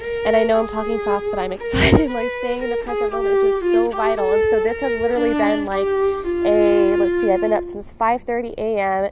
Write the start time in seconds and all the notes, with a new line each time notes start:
0.00 A#4
0.51 G#4
1.59 A#4
2.08 B4
2.60 A#4
2.87 G#4
3.11 G4
3.61 F4
3.92 G4
4.17 A4
4.69 A#4
5.16 D4
5.72 G4
6.24 F4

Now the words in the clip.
And I know I'm talking fast, but I'm excited. like staying in the present moment is just so vital. And so this has literally been like a let's see, I've been up since 5:30 a.m.